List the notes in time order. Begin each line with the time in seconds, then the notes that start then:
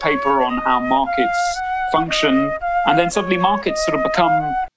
0.00 C#5
0.48 D#5
1.05 F5
1.54 F#5
2.08 D#5
2.60 F5
3.12 C#5
3.66 D#5
4.15 F5
4.39 F#5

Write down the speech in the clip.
paper on how markets function. And then suddenly markets sort of become